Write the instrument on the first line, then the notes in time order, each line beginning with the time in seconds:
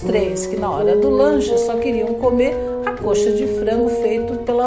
tuba
0.02 F#3
0.75 G#3
1.47 A#3
2.24 B3
3.01 G#3
3.73 A#3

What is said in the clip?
três que na hora do lanche só queriam comer a coxa de frango feito pela